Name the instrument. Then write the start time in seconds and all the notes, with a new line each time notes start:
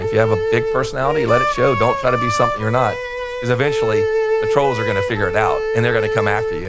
viola
0.00 A4
1.04 A#4
1.28 D5
1.53 C#5
2.06 D5
2.59 B4
3.60 A4
4.60 B4
5.14 A4